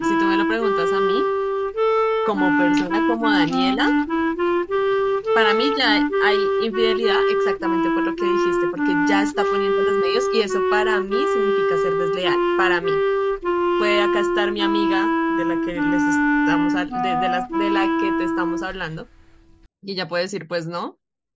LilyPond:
\new Staff \with { instrumentName = "clarinet" } { \time 4/4 \tempo 4 = 103 e'4 g'2 a'4 | d'4 e'8 d'8 c'8 d'8 e'8 f'8 | g'4 a'4 d'8 g'4 fis'8 | g'4 e'4 f'4 d'4 |
g'2 fis'4 g'4~ | g'4 f'4 g'4 f'4~ | f'4 e'2 d'4~ | d'4 b4 e'2 | }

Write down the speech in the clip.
Si tú me lo preguntas a mí, como persona, como Daniela, para mí ya hay infidelidad exactamente por lo que dijiste, porque ya está poniendo los medios y eso para mí significa ser desleal, para mí. Puede acá estar mi amiga de la que les estamos, de la, de la que te estamos hablando y ella puede decir, pues no,